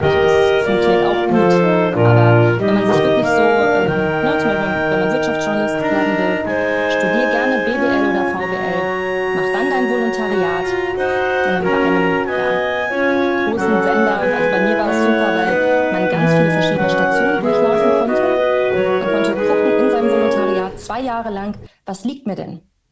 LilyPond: <<
  \new Staff \with { instrumentName = "clarinet" } { \time 4/4 \tempo 4 = 93 dis''4 d''4 c''4 ais'4 | dis''4 f''4 g''2~ | g''4 ais''4 gis''2~ | gis''4 ais''2.~ |
ais''4 fis''4 ais''4 gis''4~ | gis''4 fis''4 gis''4 fis''4~ | fis''4 gis''4 fis''4 e''4 | dis''4 cis''4 b'4 cis''4 | }
  \new Staff \with { instrumentName = "clarinet" } { \time 4/4 ais'2 a'4 f'4 | g'4 ais'2.~ | ais'2 c''2 | cis''1~ |
cis''4 c''4 ais'4 dis''4 | cis''4 a'4 b'4 cis''4 | b'2~ b'8 ais'8 gis'4 | fis'8 b'4 ais'8 gis'4. fis'8 | }
  \new Staff \with { instrumentName = "horn" } { \time 4/4 g'4 f'4. dis'8 d'4 | dis'4. d'8 dis'2~ | dis'1 | f'4 fis'2.~ |
fis'1 | f'4 cis'4 b8 e'4. | dis'4 e'8 dis'8 cis'4 b8 cis'8 | dis'16 e'16 fis'4 e'8 dis'4 cis'4 | }
  \new Staff \with { instrumentName = "double bass" } { \time 4/4 dis4 ais4 f4 ais,4 | g8 dis8 ais4 dis2~ | dis4 d'4 gis2 | cis'4 fis2. |
fis'8 f'8 dis'4 cis'4 b4 | cis'4 fis4 gis4 a4 | b4 e4 fis4 gis8 ais8 | b4 fis4 gis4 ais4 | }
>>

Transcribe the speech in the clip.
Also das funktioniert auch gut. Aber wenn man sich wirklich so, ähm, ne, zum Beispiel, wenn man Wirtschaftsjournalist werden will, studier gerne BWL oder VWL, mach dann dein Volontariat ähm, bei einem, ja, großen Sender. Also bei mir war es super, weil man ganz viele verschiedene Stationen durchlaufen konnte. Man konnte gucken in seinem Volontariat zwei Jahre lang, was liegt mir denn?